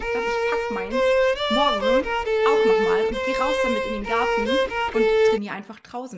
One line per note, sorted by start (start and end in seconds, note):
0.00 0.90 A#4
0.91 1.35 C5
1.35 1.80 D5
1.80 2.02 C5
2.03 2.25 A#4
2.25 3.12 A4
3.12 4.01 C5
4.04 4.45 A#4
4.45 4.68 C5
4.69 4.91 A#4
4.93 5.38 A4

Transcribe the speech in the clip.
Ich glaube, ich pack meins morgen auch nochmal und geh raus damit in den Garten und trainiere einfach draußen.